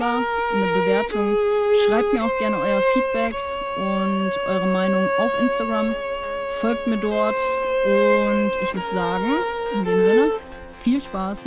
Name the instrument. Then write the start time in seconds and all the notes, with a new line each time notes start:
violin
0.00 A#4
1.11 G#4
2.21 C5
3.31 C#5
7.11 C5
8.75 A#4
9.84 A4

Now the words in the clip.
da, eine Bewertung. Schreibt mir auch gerne euer Feedback und eure Meinung auf Instagram. Folgt mir dort und ich würde sagen, in dem Sinne, viel Spaß